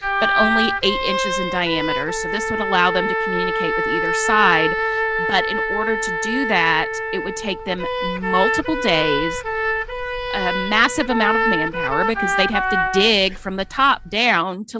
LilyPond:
\new Staff \with { instrumentName = "oboe" } { \time 4/4 \tempo 4 = 146 g'2 c''2 | b'4 a'2.~ | a'1~ | a'1~ |
a'2. b'4 | a'4 b'2 a'4 | b'2. a'4~ | a'8 b'8 a'8 g'4 fis'4. | }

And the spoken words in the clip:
but only eight inches in diameter. So this would allow them to communicate with either side. But in order to do that, it would take them multiple days, a massive amount of manpower because they'd have to dig from the top down to